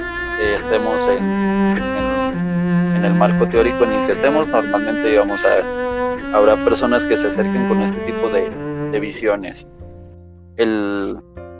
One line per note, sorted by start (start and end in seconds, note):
0.00 0.59 F4
0.60 1.17 B3
1.17 1.76 G3
1.78 2.33 C4
2.33 3.51 F3
3.52 4.10 C4
4.13 4.42 A3
4.44 5.29 D4
5.29 5.58 F4
5.59 6.18 B3
6.20 6.79 C#4
6.79 7.35 D4
7.35 7.93 G3
7.93 8.51 A3
8.53 9.12 D3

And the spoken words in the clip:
Eh, estemos en, en, el marco teórico en el que estemos, normalmente digamos a, habrá personas que se acerquen con este tipo de, de visiones. El,